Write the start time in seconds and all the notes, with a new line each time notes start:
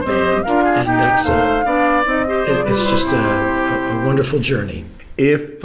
0.00 C4 C5 D#5
0.06 G4
0.42 D4 F4 A#4 F5
0.63 G#4
0.84 D#4 G4 G5
1.23 A3 C5 F5
1.65 B3 D4 D5
2.04 C4 D#4 D#5
2.26 G4 C5
2.45 F3 G#4 D5
2.63 G3 G4 B4
2.77 F4
2.84 E4 C5
3.02 C3 G4